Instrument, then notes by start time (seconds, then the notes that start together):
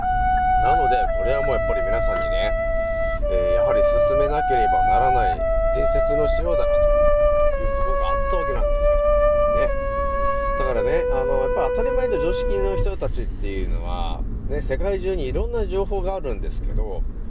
flute
0.00 F#5
1.06 E5
3.20 D5
4.28 F#5
5.36 E5
6.44 D5
7.50 C#5
8.60 D5
9.66 C#5
10.74 B4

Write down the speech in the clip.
なのでこれはもうやっぱり皆さんにね、えーやはり進めなければならない伝説の塩だなというところがあったわけなんですよ。ね。だからね、あの、やっぱ当たり前と常識の人たちっていうのは、ね、世界中にいろんな情報があるんですけど、